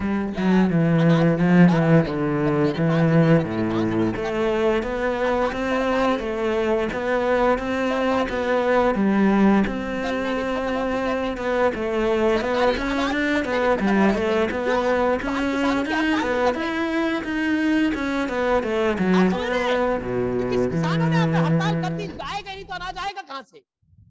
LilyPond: \new Staff \with { instrumentName = "cello" } { \time 4/4 \tempo 4 = 87 g8 fis8 e4 f8 e8 d4 | e4 a,4 a4 b4 | c'4 a4 b4 c'4 | b4 g4 c'2~ |
c'8 b8 a4 b8 cis'8 d'8 b8 | g8 a8 b4 cis'4 dis'8 b8 | e'4 dis'4 cis'8 b8 a8 fis8 | b4 b,4 e2 | }